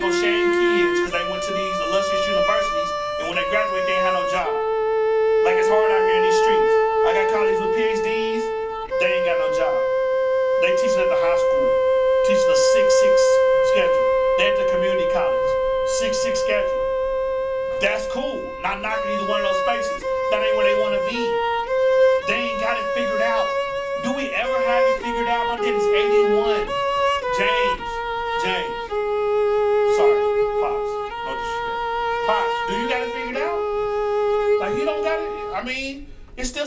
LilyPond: \new Staff \with { instrumentName = "violin" } { \time 4/4 \tempo 4 = 54 f'4 d''2 cis''4 | a'1 | c''1~ | c''1~ |
c''4 cis''4 c''4 ais'8 c''8 | cis''2 c''8 ais'8 gis'4 | cis''8 b'8 ais'4 gis'2 | ais'2 gis'2 | }